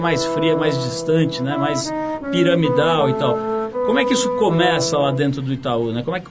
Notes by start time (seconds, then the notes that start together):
0.00 E3
1.47 E4
1.84 D#4
2.21 C#4
2.61 B3
2.96 A3
3.71 B3
4.46 E3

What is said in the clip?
mais fria, mais distante, né? mais piramidal e tal. Como é que isso começa lá dentro do Itaú? Né? Como é que